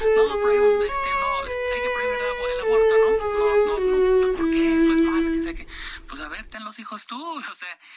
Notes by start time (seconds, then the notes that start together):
0.00 A4
0.29 G#4
0.87 C#5
1.45 B4
2.62 A4
3.19 G#4
3.76 F#4
4.38 E4